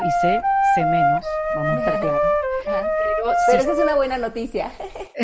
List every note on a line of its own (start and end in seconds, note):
0.00 0.41 F5
0.41 0.79 G5
0.79 1.20 F5
1.22 2.01 D#5
2.01 2.41 D5
2.41 2.62 C5
2.65 2.81 D5
2.81 3.22 D#5
3.22 3.63 F5
3.63 4.04 D5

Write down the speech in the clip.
y sé, sé menos, vamos a estar claros. Pero, esa es una buena noticia.